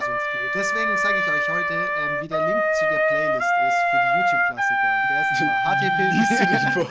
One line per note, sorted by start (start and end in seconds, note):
0.00 2.26 D5
2.31 3.39 D#5
3.39 4.52 F5
4.56 6.82 G5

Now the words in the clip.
es uns geht. Deswegen sage ich euch heute, ähm, wie der Link zu der Playlist ist für die YouTube-Klassiker. Und der ist zwar HTTP. Liest du dich vor?